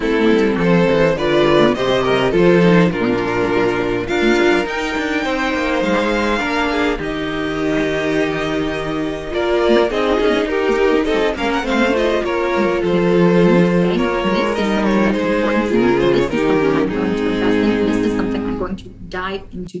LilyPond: <<
  \new Staff \with { instrumentName = "violin" } { \time 4/4 \tempo 4 = 103 a'4 c''4 d''4 dis''4 | c''4 ais'2 f''4 | g''2 f''2 | dis''1 |
d''4 dis''4 ais'4 dis''8 f''16 fis''16 | f''8 dis''8 cis''4 c''2 | cis''4 dis''8 cis''8 c''4 ais'8 c''16 cis''16 | ais'4 gis'2. | }
  \new Staff \with { instrumentName = "violin" } { \time 4/4 e'4 a'4 b'4 c''8 ais'8 | a'4 f'2 ais'4~ | ais'4 c''2 ais'8 gis'8 | g'1 |
ais'4 gis'4 g'4 a'8 ais'8 | c''4 ais'4 a'2 | ais'2 gis'2 | g'4 dis'2. | }
  \new Staff \with { instrumentName = "viola" } { \time 4/4 c'2 f'4 g'4 | f'8 dis'8 d'2 f'4 | dis'2. d'4 | dis'1 |
f'4 dis'2~ dis'8 cis'8 | c'8 f'2.~ f'8~ | f'4 dis'2 f'4 | dis'8 cis'8 c'2. | }
  \new Staff \with { instrumentName = "cello" } { \time 4/4 a8 g8 f8 e8 d4 c4 | f4 ais,2 d'4 | dis'8 d'8 c'8 ais8 gis4 ais4 | dis1 |
ais4 c'8 cis'8 dis'4 c'8 ais8 | a4 ais4 f2 | ais8 gis8 g4 gis4 cis4 | dis4 gis,2. | }
>>